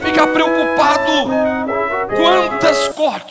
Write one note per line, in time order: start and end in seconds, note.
0.00 0.42 D#4
0.00 0.41 F#4
0.00 0.84 B4
0.00 0.42 F#5
0.41 1.24 E4
0.41 0.81 E4
0.41 0.83 G#5
0.81 1.23 C#4
0.81 1.27 C#5
0.81 1.24 A5
1.25 1.66 C4
1.25 1.68 D#4
1.25 1.66 D#5
1.25 1.45 G#5
1.45 1.65 F#5
1.66 2.07 C#4
1.66 1.90 E4
1.66 1.87 G#4
1.66 2.08 E5
1.89 2.09 F#4
1.89 2.09 A#4
2.09 2.51 G#3
2.09 2.92 G#4
2.09 2.51 C5
2.09 2.49 D#5
2.49 2.92 C#4
2.49 2.92 C#5
2.49 2.91 E5